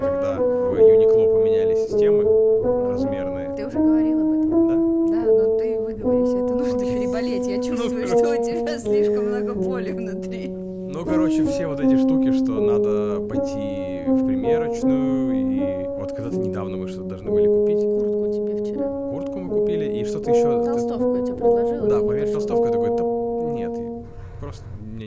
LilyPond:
\new Staff \with { instrumentName = "tuba" } { \time 4/4 \tempo 4 = 80 cis'8 b8 a4. gis8 a8 b8 | cis'4 dis'4 e'4 a4 | b2~ b8. ais4 gis16~ | gis8. fis2 dis'8 cis'8 c'16~ |
c'8. gis4 cis'4 c'8 ais8 c'16~ | c'8. cis'4 fis4~ fis16 gis4~ | gis4 cis'4 gis4 ais4 | b8 ais8 gis4 ais2 | }